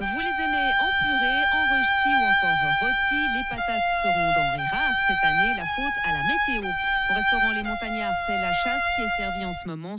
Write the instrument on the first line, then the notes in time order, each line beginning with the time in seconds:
violin
0.00 G5
3.57 F5
4.58 G5
5.60 G#5
6.62 G5
7.64 F5